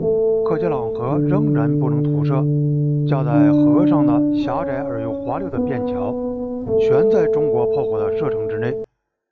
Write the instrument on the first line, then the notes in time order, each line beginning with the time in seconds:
tuba
0.00 A3
1.08 D3
3.30 D4
4.40 C#4
5.55 B3
6.66 A3